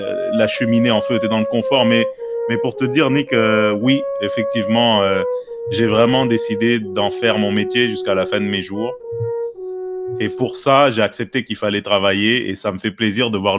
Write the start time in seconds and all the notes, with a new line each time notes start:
0.00 D#5
0.54 C#5
1.60 C5
2.18 A#4
2.72 G#4
2.98 A#4
3.27 C5
3.80 C#5
4.90 B4
5.47 A#4
6.81 F#4
8.72 B4
9.00 A#4
9.55 F#4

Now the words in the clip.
la cheminée en feu, tu es dans le confort. Mais, mais pour te dire, Nick, euh, oui, effectivement, euh, j'ai vraiment décidé d'en faire mon métier jusqu'à la fin de mes jours. Et pour ça, j'ai accepté qu'il fallait travailler et ça me fait plaisir de voir